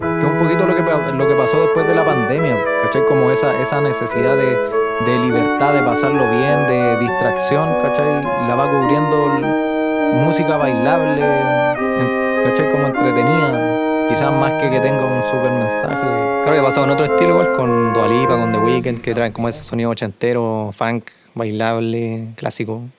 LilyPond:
<<
  \new Staff \with { instrumentName = "trumpet" } { \time 4/4 \tempo 4 = 102 b'2 cis''4 d''4 | e''8 d''8 cis''2 b'4 | cis''4 fis''8 f''8 fis''8 gis''4 fis''8 | a''8 gis''2~ gis''8 ais''4 |
g''2 gis''4 g''4 | dis''2 f''4 g''4~ | g''4 gis''2 f''4~ | f''2 cis''4 c''4 | }
  \new Staff \with { instrumentName = "horn" } { \time 4/4 gis'2 a'2 | b'4 a'2 b'4 | a'4. gis'8 a'4 d''4 | cis''4 d''4 cis''8 b'8 ais'4~ |
ais'2 c''4 d''4 | c''2 ais'2~ | ais'4 c''2 gis'4~ | gis'8 ais'8 c''4 ais'4. a'8 | }
  \new Staff \with { instrumentName = "trombone" } { \time 4/4 e'2. fis'4 | e'1~ | e'4 fis'2.~ | fis'2 f'2 |
dis'2. d'4 | g'4 gis'4 f'4 dis'4~ | dis'2. cis'4~ | cis'4 c'4 f'2 | }
  \new Staff \with { instrumentName = "tuba" } { \time 4/4 e2 a4 gis8 fis8 | gis4 a2 gis4 | a4 d'4. cis'8 b4 | fis4 b4 cis'4 d'4 |
dis'4 d'4 c'4 b4 | c'2 d'4 dis'4 | dis4 gis2 cis'4~ | cis'4 a4 ais4 f4 | }
>>